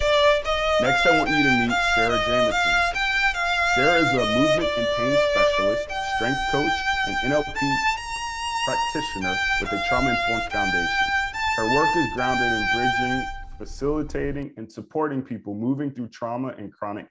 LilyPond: \new Staff \with { instrumentName = "violin" } { \time 4/4 \tempo 4 = 143 d''4 dis''4 f''4 g''4 | f''4 dis''4 f''4 g''4 | f''2 dis''4 d''4~ | d''2 g''2~ |
g''2 a''4 ais''4~ | ais''2 g''4 f''4~ | f''4 g''2 a''4~ | a''4 g''2. | }